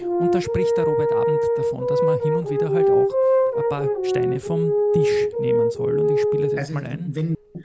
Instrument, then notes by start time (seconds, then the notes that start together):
horn
0.00 F4
0.44 A#4
1.78 B4
2.20 A#4
2.44 G#4
2.66 G4
3.11 C5
3.53 A#4
3.77 G#4
3.95 F#4
4.43 G#4
5.32 A#4
5.74 G#4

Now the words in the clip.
Und da spricht der Robert Abend davon, dass man hin und wieder halt auch ein paar Steine vom Tisch nehmen soll. Und ich spiele das jetzt also mal ein. Wenn,